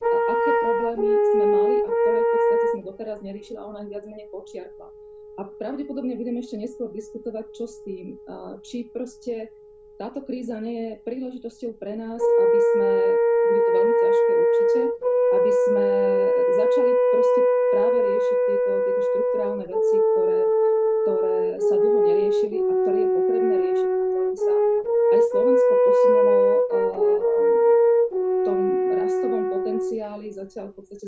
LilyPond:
\new Staff \with { instrumentName = "horn" } { \time 4/4 \tempo 4 = 64 ais'4 gis'4 ais'4 gis'4~ | gis'1~ | gis'1~ | gis'4 ais'2. |
b'1~ | b'4 a'2 gis'4 | fis'2 gis'8 ais'8 b'4~ | b'8 ais'16 gis'16 ais'4 fis'2 | }